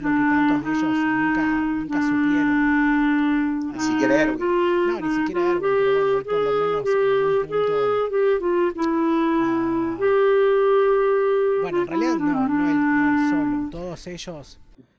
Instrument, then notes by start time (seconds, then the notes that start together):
clarinet
0.00 D4
0.62 D#4
1.87 D4
3.74 D#4
4.37 F4
4.97 D#4
5.31 F4
5.59 G4
6.24 G#4
6.82 G4
7.48 G#4
8.10 G4
8.40 F4
8.75 E4
9.98 G4
11.69 F4
11.89 E4
12.18 D4
12.33 C4
12.47 D4